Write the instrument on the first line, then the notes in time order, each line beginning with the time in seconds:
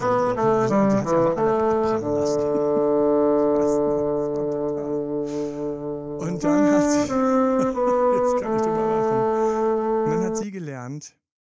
bassoon
0.00 B3
0.36 A3
0.69 G3
1.03 E3
1.35 A3
1.99 D3
6.41 D4
7.07 C4
7.73 B3
8.43 A3